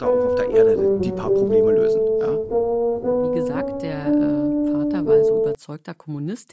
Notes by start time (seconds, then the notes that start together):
0.03 B3
0.51 A3
0.76 G3
0.99 F#3
1.26 G3
1.48 A3
2.50 A#3
3.03 B3
3.54 C#4
4.04 D4
5.06 A3